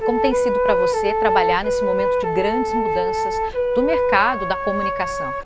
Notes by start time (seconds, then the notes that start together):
0.00 A4
0.30 B4
0.93 A4
1.63 B4
2.23 A4
3.53 B4
4.15 C#5